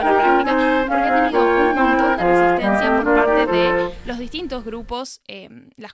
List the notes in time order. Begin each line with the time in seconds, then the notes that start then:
0.00 D#4 G4 A#4 G5
0.21 C#4 F4
0.41 C4 D#4 C5 G#5
0.83 C#4 F5
0.89 C#4 G#4
1.07 C4 D#4
1.31 A#3 F4 C#5 G5
1.75 C4 E4 C5
1.97 A#4
2.17 F3 F4 G#4 F5
2.58 G3 A#3 G4 D#5
2.80 A3 C4
3.01 A#3 D4 F4 D5
3.25 D#4 G4
3.45 F3 F4 A4 C5